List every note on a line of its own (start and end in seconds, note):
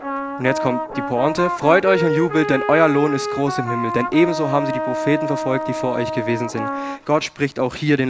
0.00 0.43 C#4
0.43 0.89 D#4
0.92 1.15 C#4
1.15 1.37 D#4
1.37 1.60 F4
1.61 1.83 C#4
1.83 2.29 A#4
2.29 3.44 G#4
3.46 3.66 F#4
3.66 4.12 F4
4.12 6.52 D#4
6.53 6.99 C#4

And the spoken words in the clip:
Und jetzt kommt die Pointe. Freut euch und jubelt, denn euer Lohn ist groß im Himmel. Denn ebenso haben sie die Propheten verfolgt, die vor euch gewesen sind. Gott spricht auch hier den